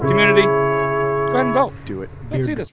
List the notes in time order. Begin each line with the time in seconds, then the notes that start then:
0.00 C#3 E4 G#4 C#5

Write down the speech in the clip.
Community, go ahead and vote. Do it. Let's see this.